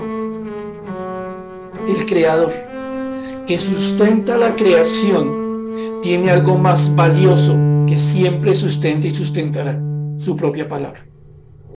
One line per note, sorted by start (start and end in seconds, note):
0.00 0.45 A3
0.45 0.87 G#3
0.87 1.76 F#3
1.78 2.23 A3
2.23 2.67 B3
2.67 3.56 C4
3.58 4.47 G3
4.50 6.26 A3
6.26 10.73 D3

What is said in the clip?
El creador que sustenta la creación tiene algo más valioso que siempre sustenta y sustentará su propia palabra.